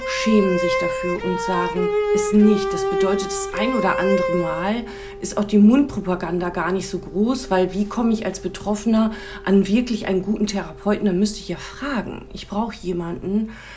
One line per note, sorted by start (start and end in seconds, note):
0.00 1.18 C5
1.19 1.76 A#4
1.76 2.35 G#4
2.40 3.53 G4
3.53 4.71 C5
4.71 12.35 G4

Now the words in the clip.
schämen sich dafür und sagen es nicht. Das bedeutet, das ein oder andere Mal ist auch die Mundpropaganda gar nicht so groß, weil wie komme ich als Betroffener an wirklich einen guten Therapeuten? Da müsste ich ja fragen. Ich brauche jemanden,